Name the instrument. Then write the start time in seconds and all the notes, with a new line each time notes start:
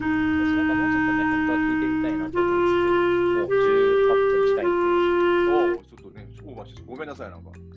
clarinet
0.00 D#4
2.33 F4
3.47 G4
4.60 F4